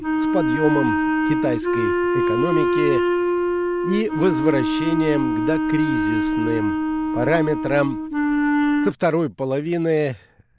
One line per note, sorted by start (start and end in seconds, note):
0.00 1.61 D#4
1.61 4.04 F4
4.05 8.10 D#4
8.10 8.91 D4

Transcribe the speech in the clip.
с подъемом китайской экономики и возвращением к докризисным параметрам со второй половины